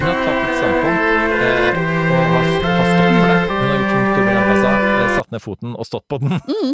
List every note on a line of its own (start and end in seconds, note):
0.00 0.43 C4
0.00 1.30 E4
0.00 0.85 G4
0.00 2.59 C5
0.45 0.86 B3
0.85 1.72 A3
0.85 1.29 A4
1.30 1.74 F4
1.30 1.73 B4
1.72 2.59 E3
1.72 2.62 G4
1.72 4.34 C5
2.62 3.47 F3
2.62 3.48 A4
2.62 3.48 F5
3.47 5.20 G3
3.47 4.79 G4
3.47 5.20 D5
4.36 5.20 B4
4.80 5.20 F4